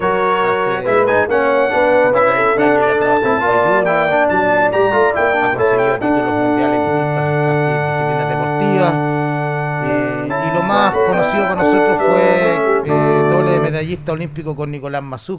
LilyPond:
<<
  \new Staff \with { instrumentName = "trumpet" } { \time 4/4 \tempo 4 = 140 cis''2 e''8 gis''8 fis''4~ | fis''4 e''4 fis''8 d''8 a''4~ | a''4 g''4 a''4 ais''4 | g''4 a''8 g''8 fis''2~ |
fis''1~ | fis''1 | a''4. b''8 g''4 fis''4 | e''2 d''2 | }
  \new Staff \with { instrumentName = "horn" } { \time 4/4 ais'2 b'4 cis''4 | b'4. a'2~ a'8 | d''1~ | d''4 cis''4 a'2~ |
a'1~ | a'1~ | a'4 d''8 cis''8 d''8 e''8 a'4 | b'4 a'8 g'8 fis'2 | }
  \new Staff \with { instrumentName = "trombone" } { \time 4/4 fis'2 e'8 dis'8 cis'4 | d'4 e'4 d'4. e'8 | f'4 e'8 d'4. g'8 f'8 | e'8 d'8 e'4 d'2~ |
d'1~ | d'1 | e'4 fis'4 e'4 d'4~ | d'4 cis'4 a2 | }
  \new Staff \with { instrumentName = "tuba" } { \time 4/4 fis2 gis4 ais4 | b4 cis'4 d'4. c'8 | ais2 fis4 g8 a8 | ais4 a4 d'2 |
d1~ | d2. d'4 | cis'4 b8 a8 b8 cis'8 d'4 | g4 a4 d2 | }
>>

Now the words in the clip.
Hace, hace más de 20 años ya trabaja en Boca Juniors, eh, ha conseguido títulos mundiales en distintas disciplinas deportivas. eh, y lo más conocido para nosotros fue eh, doble medallista olímpico con Nicolás Mazú